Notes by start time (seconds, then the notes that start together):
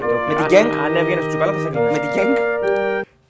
0.00 A#3 F4 A#4 D5
0.43 D#3 G4 D#5
1.73 A#3 A#4 D5 F5
2.61 G3 G5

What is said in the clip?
Ε, ντροπή. Με την Α, Γκένγκ. Αν έβγαινες στο τσουκαλά θα σε έκλεινες. Με την Γκένγκ.